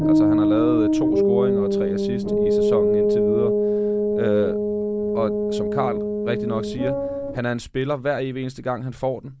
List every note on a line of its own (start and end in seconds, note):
0.00 1.11 D#4
1.11 2.24 G3
2.25 6.77 G#3
6.77 7.34 C#4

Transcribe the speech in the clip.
Altså han har lavet øh, to scoringer og tre assist i sæsonen indtil videre. Øh, og som Karl rigtig nok siger, han er en spiller hver evig eneste gang, han får den.